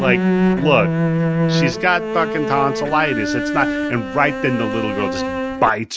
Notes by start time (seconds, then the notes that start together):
0.00 F#3
0.60 E3
1.72 A3
2.88 D4
3.93 C4